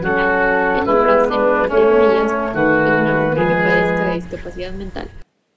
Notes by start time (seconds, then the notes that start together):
0.00 F#3 C#4 F#4 A4
0.85 G#3 B3 E4 B4
1.29 D4
1.67 A3 C#4 C#5
2.53 D#3 F#4 B4
3.35 F3 G#3 G#4